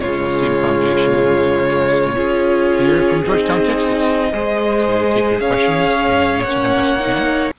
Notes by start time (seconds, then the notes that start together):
0.00 C#3 G#3 F4 C#5
2.15 C#4 F4 G#4
3.25 C4 D#4 D#5
4.32 G#3 G#4 C5
5.39 C#4 C#5 F5
6.43 A#3 C#4 F#5
6.99 D#4